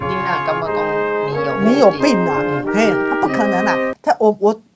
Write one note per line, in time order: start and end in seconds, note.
0.00 0.65 C#3
0.00 0.65 F4
0.00 1.62 G#4
0.00 0.66 C#5
0.65 1.32 G#3
0.65 1.30 D#4
0.65 1.32 C5
1.32 1.98 A#3
1.32 1.99 C#4
1.32 1.98 C#5
1.62 1.95 G4
1.98 2.32 C4
1.98 2.31 D#4
1.98 2.61 G#4
1.98 2.65 C5
2.31 2.65 D4
2.31 2.64 F4
2.61 3.27 D#4
2.61 3.27 G4
2.61 3.93 G4
2.61 3.27 A#4
3.27 3.93 C4
3.27 3.93 C5
3.27 3.93 D#5